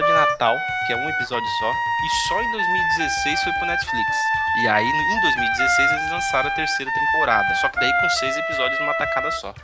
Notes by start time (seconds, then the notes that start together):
0.00 D5
0.43 F#5
1.32 A#5
2.57 A5
2.98 G5
3.86 A5
4.73 A#5
5.15 A5
5.37 G5
5.58 F5
5.96 G5
6.85 A5
7.28 G5
7.75 F5
8.16 E5